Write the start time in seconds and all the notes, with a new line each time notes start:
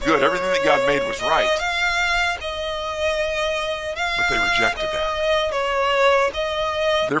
0.01 C#5
1.19 D#5
1.58 F5
2.40 D#5
3.95 F5
4.76 D#5
5.51 C#5
6.33 D#5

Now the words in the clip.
good. Everything that God made was right. But they rejected that. They're